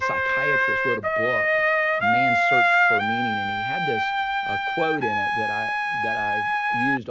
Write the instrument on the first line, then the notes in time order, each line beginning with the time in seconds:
trumpet
0.00 C5
1.03 D#5
2.00 F5
2.99 G5
5.00 G#5